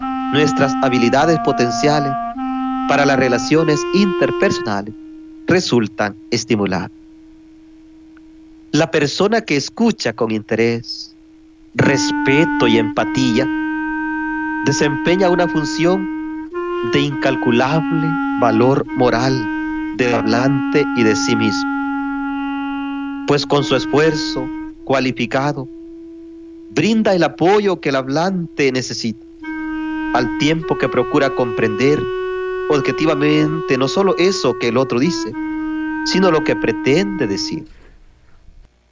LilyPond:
\new Staff \with { instrumentName = "clarinet" } { \time 4/4 \tempo 4 = 51 c'4 ais4 c'4 f'4 | dis'1~ | dis'2 d'4 dis'4~ | dis'2 f'8 dis'8 cis'4 |
dis'4 cis'2. | dis'4 e'2.~ | e'4 dis'4 fis'2~ | fis'4.~ fis'16 e'16 dis'2 | }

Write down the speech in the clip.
nuestras habilidades potenciales para las relaciones interpersonales resultan estimular. La persona que escucha con interés, respeto y empatía desempeña una función de incalculable valor moral del hablante y de sí mismo. Pues con su esfuerzo cualificado, brinda el apoyo que el hablante necesita, al tiempo que procura comprender objetivamente no solo eso que el otro dice, sino lo que pretende decir.